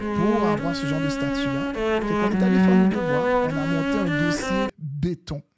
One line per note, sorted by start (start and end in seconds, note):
0.00 0.58 G#3
0.58 1.74 C#4
1.74 2.02 A3
2.02 2.31 G#3
2.32 2.91 F#3
2.94 3.50 B3
3.50 4.07 C#4
4.07 4.36 D4
4.41 4.70 C4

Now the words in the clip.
pour avoir ce genre de statut-là. Fait qu'on est allé faire nos devoirs. On a monté un dossier béton